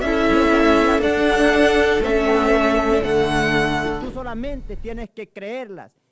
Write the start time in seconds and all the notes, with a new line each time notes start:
0.00 C#4 E4 A4 E5
1.01 D4 F#5
2.00 A3 C#4 E5
3.02 D3 A3 F#5